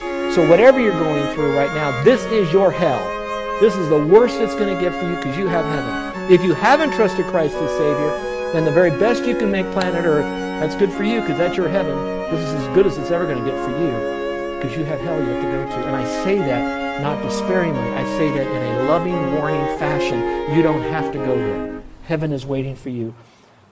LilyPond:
<<
  \new Staff \with { instrumentName = "violin" } { \time 4/4 \tempo 4 = 88 cis''4 dis''4 f''4 dis''4~ | dis''2 f''2 | fis''4 a''4.~ a''16 gis''4~ gis''16~ | gis''2 fis''2 |
f''4 dis''4. cis''4.~ | cis''2. dis''4 | f''4 dis''4 cis''4 c''4 | cis''4 c''8 ais'4. gis'4 | }
  \new Staff \with { instrumentName = "flute" } { \time 4/4 gis'2 cis''2 | c''2 cis''2~ | cis''2. d''4 | b'4 cis''8 b'8 ais'2 |
f'4 ais'4 gis'4 f'4~ | f'2 gis'2~ | gis'4 ais'2 gis'4~ | gis'8 g'8 gis'4. g'8 dis'4 | }
  \new Staff \with { instrumentName = "viola" } { \time 4/4 f'4 dis'4 ais'2 | gis'1 | cis'4 fis'2.~ | fis'4 f'4 cis'2~ |
cis'2 c'4 gis4~ | gis2 f'4 dis'4 | cis'4 ais4 dis'2 | cis'8 dis'8 f'4 dis'8. cis'16 c'4 | }
  \new Staff \with { instrumentName = "bassoon" } { \time 4/4 cis'4 c'4 ais8 gis8 fis4 | gis2 cis'2 | a8 gis8 fis8 gis8 fis4 b4 | gis4 cis'4 fis2 |
gis4 fis4 gis4 cis4~ | cis2 cis'4 c'4 | cis'4 g2 gis8 c'8 | f8 dis8 cis4 dis4 gis,4 | }
>>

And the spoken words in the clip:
So whatever you're going through right now, this is your hell. This is the worst it's going to get for you because you have heaven. If you haven't trusted Christ as Savior, then the very best you can make planet Earth, that's good for you because that's your heaven. This is as good as it's ever going to get for you because you have hell yet to go to. And I say that not despairingly. I say that in a loving, warning fashion. You don't have to go there. Heaven is waiting for you.